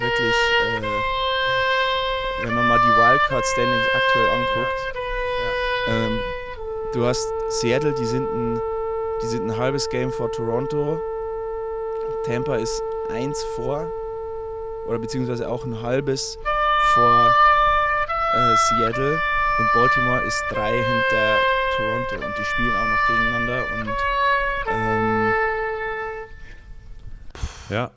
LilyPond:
\new Staff \with { instrumentName = "oboe" } { \time 4/4 \tempo 4 = 73 ais'4 c''2 d''4 | c''2 b'2 | a'1~ | a'1~ |
a'1 | d''2 e''4 d''4~ | d''4 c''2 d''4~ | d''4 cis''4 a'2 | }